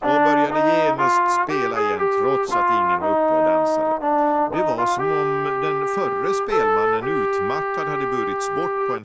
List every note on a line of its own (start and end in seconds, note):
0.02 0.50 D4
0.50 0.98 D#4
0.98 1.48 F4
1.49 1.74 G4
1.75 1.98 G#4
1.98 2.48 G4
2.50 3.00 F4
3.00 4.00 D#4
4.00 4.50 D4
4.53 4.77 D#4
4.77 4.99 F4
4.99 6.49 G4
6.50 7.00 A4
7.01 8.98 G4